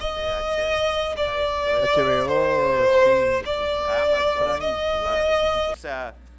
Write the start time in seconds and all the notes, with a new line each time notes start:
0.00 D#5
1.16 D5
2.27 C5
3.45 D5
4.60 D#5